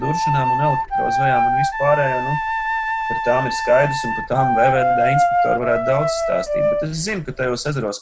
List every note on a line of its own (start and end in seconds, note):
0.00 0.86 A5
0.90 1.71 G5
1.71 4.28 A5
4.33 4.74 G5
4.74 5.59 F5
5.60 6.45 E5
6.45 6.88 D5